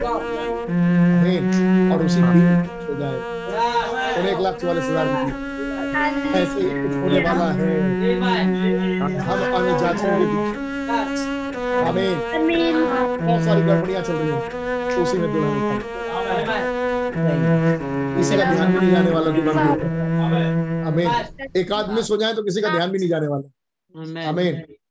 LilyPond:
\new Staff \with { instrumentName = "cello" } { \time 4/4 \tempo 4 = 91 ais4 f4 fis4 f4 | ais2. c'4 | cis'2 cis4 fis4~ | fis2 b4 gis4 |
cis'4. b8 ais4 b4 | e4 ais4 b4 gis4 | ais4 b4 e4 cis4 | fis4 dis4 e2 | }